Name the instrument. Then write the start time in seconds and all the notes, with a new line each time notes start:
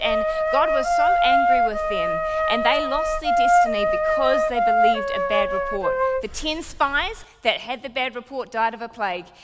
flute
0.00 D#5
0.83 F5
1.71 D#5
3.23 F5
3.65 D#5
4.52 F5
4.94 C#5
5.81 C5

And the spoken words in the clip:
And God was was so angry with them, and they lost their destiny because they believed a bad report. The 10 spies that had the bad report died of a plague,